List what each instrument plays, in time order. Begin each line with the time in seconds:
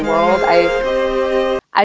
0.00 cello G#3, viola G#4, violin C5 F5
0.40 cello A#3
0.83 cello C4, viola G4, violin D#5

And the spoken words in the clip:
world, I I